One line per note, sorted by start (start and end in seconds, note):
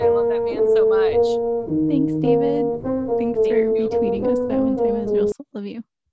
0.00 0.56 A#3
0.56 1.12 A3
1.12 1.67 A#3
1.67 2.23 D#3
2.23 2.79 A#3
2.84 3.07 C4
3.07 3.34 A#3
3.34 3.90 A3
3.90 4.19 A#3
4.22 4.49 B3
4.49 4.77 C4
4.77 5.05 A#3
5.05 5.32 G#3